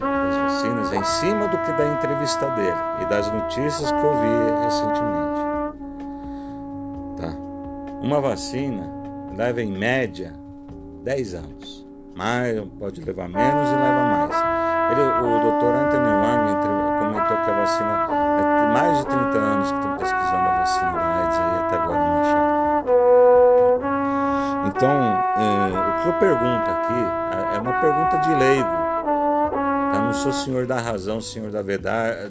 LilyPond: \new Staff \with { instrumentName = "trombone" } { \time 4/4 \tempo 4 = 63 cis'4 e'2. | d'2 cis'2~ | cis'1~ | cis'2 d'4 e'4 |
d'2 e'4 d'4 | cis'4 fis'4 e'4 d'4 | b4 cis'4 fis'4 e'4~ | e'4 fis'4 e'8 d'8 cis'4 | }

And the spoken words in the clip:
das vacinas é em cima do que da entrevista dele e das notícias que eu vi recentemente. Tá? Uma vacina leva em média 10 anos. Mas pode levar menos e leva mais. Ele, o Dr. Anthony Wang comentou que a vacina é mais de 30 anos que estão pesquisando a vacina da AIDS aí até agora não acharam. Então, é, o que eu pergunto aqui é uma pergunta de leigo Tá? Não sou senhor da razão, senhor da verdade.